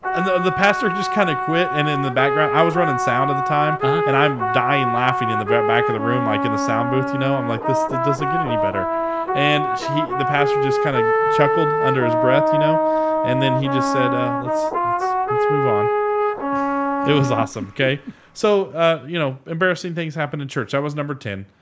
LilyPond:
\new Staff \with { instrumentName = "trombone" } { \time 4/4 \tempo 4 = 110 fis'1 | gis'4 fis'2 gis'4 | fis'2 gis'4 cis'4~ | cis'2 dis'8 e'8 fis'8 dis'8 |
e'4 fis'4 e'8 fis'8 gis'4 | a'2 dis'2~ | dis'4 cis'4. dis'8 f'8 fis'8 | gis'2 cis'2 | }